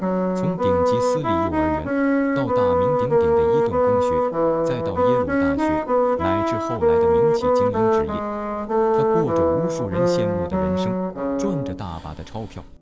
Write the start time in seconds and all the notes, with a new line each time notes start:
0.00 F#3
0.57 B3
1.23 E4
1.51 D#4
1.84 C#4
2.46 B3
3.09 A#3
3.70 B3
4.31 E3
4.94 B3
5.26 C#4
5.56 D#4
5.86 B3
6.18 E4
6.80 A#3
7.39 B3
7.72 A3
8.07 G#3
8.68 A3
9.25 E3
9.91 F3
10.50 F#3
11.14 C#3